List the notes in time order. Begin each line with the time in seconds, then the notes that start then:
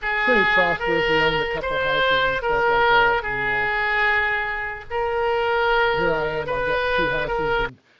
0.02 G#4
0.79 A#4
1.62 C5
2.41 A#4
3.22 G#4
4.90 A#4
6.46 B4
7.27 A#4